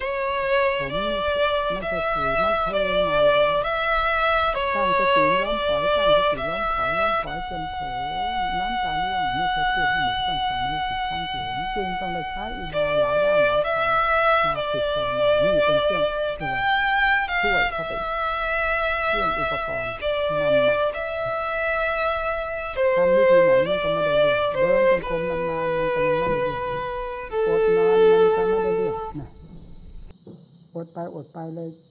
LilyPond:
\new Staff \with { instrumentName = "violin" } { \time 4/4 \tempo 4 = 66 cis''4 d''4 e''4 d''4 | e''4 cis''4 d''4 e''4 | fis''1~ | fis''2 d''4 e''4 |
d''2 g''4 f''8 e''8~ | e''2 d''4 e''4~ | e''4 c''4 d''4 c''8 b'8~ | b'2 a'2 | }